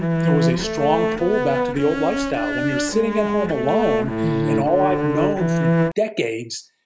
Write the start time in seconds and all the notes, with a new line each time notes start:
0.00 E3
0.62 A3
1.18 B3
1.76 C#4
2.34 D4
2.91 G#3
3.50 A3
4.07 A2
4.64 D3
5.39 E3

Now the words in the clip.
there was a strong pull back to the old lifestyle. When you're sitting at home alone, mm-hmm. and all I've known for decades